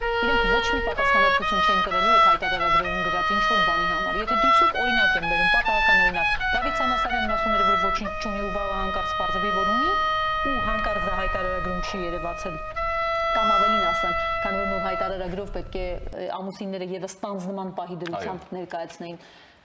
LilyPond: \new Staff \with { instrumentName = "oboe" } { \time 4/4 \tempo 4 = 127 ais'2 cis''4 dis''4 | e''4 fis''8 e''8 dis''2~ | dis''4 e''4 fis''4 gis''4 | a''4 gis''8 fis''8 e''4 fis''8 e''8~ |
e''4 dis''2.~ | dis''1~ | dis''2. e''4~ | e''1 | }